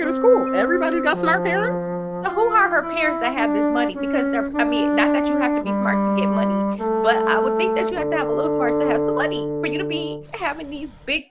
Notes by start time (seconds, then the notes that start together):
0.00 C4
1.13 F3
2.26 F4
2.81 E4
3.35 D4
3.94 C#4
4.52 D4
5.63 G3
6.78 A3
7.93 D3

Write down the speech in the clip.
at a school. Everybody's got smart parents. So who are her parents that have this money? Because they're, I mean, not that you have to be smart to get money, but I would think that you have to have a little smarts to have some money for you to be having these big